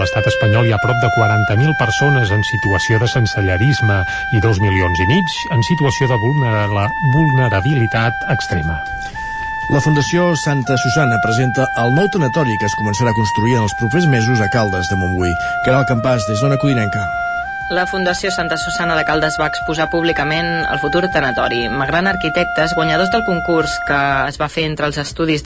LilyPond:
\new Staff \with { instrumentName = "clarinet" } { \time 4/4 \tempo 4 = 79 c''4 f''4 g''4 a''4 | g''2 a''4 ais''4~ | ais''4 a''4 g''2 | a''2 f''4 g''4 |
a''4 ais''4 g''2 | f''4 dis''4 f''4 g''4 | f''2 g''2~ | g''4 f''2. | }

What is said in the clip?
l'estat espanyol hi ha prop de 40.000 persones en situació de sensellarisme i 2 milions i mig en situació de vulnerabilitat extrema. La Fundació Santa Susana presenta el nou tanatori que es començarà a construir en els propers mesos a Caldes de Montbui. El campàs des d'Ona Codinenca. La Fundació Santa Susana de Caldes va exposar públicament el futur tanatori. Magran Arquitectes, guanyadors del concurs que es va fer entre els estudis